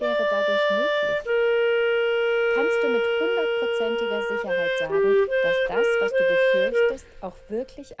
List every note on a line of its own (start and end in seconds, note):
0.00 1.22 D5
1.25 4.46 A#4
4.46 4.87 C5
4.89 5.27 G4
5.27 5.68 C5
5.72 6.10 A#4
6.10 6.71 C5
6.71 6.92 A#4